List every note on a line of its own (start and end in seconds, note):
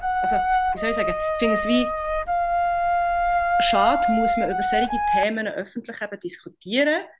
0.00 0.75 F#5
0.75 2.25 D#5
2.26 4.48 F5
4.48 4.85 F#5
4.88 5.23 G#5